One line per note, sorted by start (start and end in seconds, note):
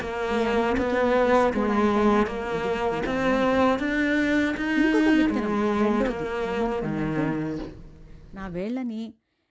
0.00 0.76 A#3
0.77 1.53 B3
1.53 2.26 G#3
2.26 3.02 A#3
3.06 3.79 C4
3.79 4.55 D4
4.57 5.29 D#4
5.29 6.05 G#3
6.07 6.83 A#3
6.83 7.58 D#3